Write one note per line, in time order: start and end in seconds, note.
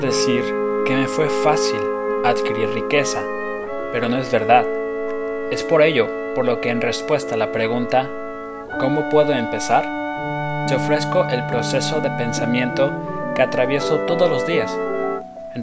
0.00 3.65 G#3
0.00 3.61 C4
0.00 4.37 G#4
0.06 2.94 G#4
2.94 3.66 D#5
3.65 3.99 C#4
3.65 8.71 C#4
3.65 8.68 E5
3.99 4.35 B3
4.37 8.71 A3
4.37 13.76 A4
8.68 10.16 D4
8.68 14.51 D4
8.68 13.02 F#5
10.16 12.68 D3
12.68 13.04 E3
13.04 13.76 F#3
13.04 13.78 D5
13.77 14.49 G3
13.77 14.49 B4
13.77 15.21 E5
14.49 15.21 A3
14.49 15.21 C#4
14.49 14.86 A4
14.86 15.21 G4